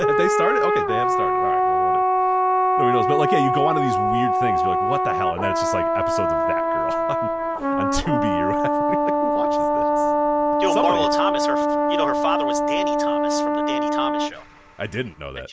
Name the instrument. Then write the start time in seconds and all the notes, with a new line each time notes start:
trombone
0.00 G#4
0.88 F#4
5.39 E4
7.59 C#4
8.06 D4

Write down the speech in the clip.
Have they started? Okay, they have started. All right. Well, what? Nobody knows, but like, yeah, you go onto these weird things. You're like, what the hell? And then it's just like episodes of that girl on on Tubi or whatever. And you're like, who watches this? You know, Somebody- Marlo Thomas, her, you know, her father was Danny Thomas from the Danny Thomas Show. I didn't know that.